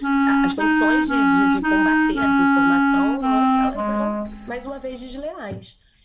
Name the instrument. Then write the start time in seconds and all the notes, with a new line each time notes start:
clarinet
0.00 C#4
0.56 D#4
1.06 C#4
1.60 D#4
2.13 C#4
3.19 C4
3.74 G#3